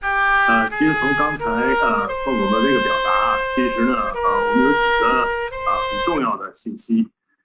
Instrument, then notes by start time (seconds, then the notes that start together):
oboe
0.02 G4
0.70 G#4
1.39 A#4
2.08 C5
4.13 A#4
5.51 C5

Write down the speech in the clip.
呃，其实从刚才呃宋总的这个表达啊，其实呢，呃，我们有几个啊很重要的信息。